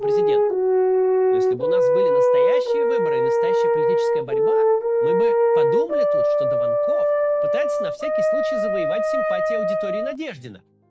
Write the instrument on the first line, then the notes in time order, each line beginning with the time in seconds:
horn
0.00 G#4
0.50 F#4
1.59 B4
2.65 A#4
4.28 A4
4.81 A#4
5.89 D5
8.00 D#5